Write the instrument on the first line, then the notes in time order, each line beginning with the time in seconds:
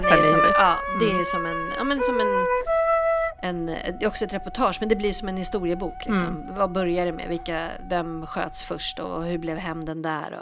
flute
0.02 D5
0.64 C#5
1.97 B4
2.65 E5
3.31 F#5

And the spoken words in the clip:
den är som, en, ja, det Mm. är som en, ja men som en, en, det är också ett reportage men det blir som en historiebok liksom. Mm. Vad börjar det med? Vilka, vem sköts först och hur blev hämnden där?